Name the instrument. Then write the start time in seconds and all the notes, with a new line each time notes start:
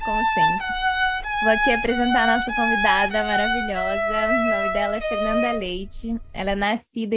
violin
0.00 A5
0.59 F#5
1.23 G#5
1.88 F#5
2.49 G#5
3.10 F#5
3.75 E5
5.00 D#5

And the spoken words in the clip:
como sempre. Vou aqui apresentar a nossa convidada maravilhosa. O nome dela é Fernanda Leite. Ela é nascida